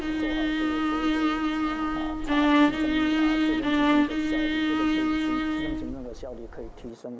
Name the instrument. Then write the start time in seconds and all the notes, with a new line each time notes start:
viola
0.00 D#4
2.27 D4
2.71 D#4
3.63 D4
4.09 D#4